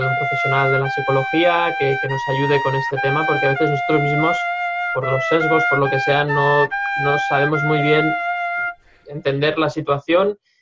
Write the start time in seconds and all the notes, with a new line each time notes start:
0.00 F5
0.84 G5
2.09 A#5
2.95 G5
3.55 F5
5.01 E5
5.39 F5
5.84 G5
6.27 A5
6.70 G5
7.52 F5